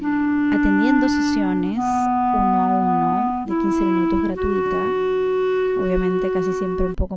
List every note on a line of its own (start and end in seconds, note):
0.00 1.73 D4
1.73 3.46 B3
3.46 4.33 E4
4.34 6.94 F#4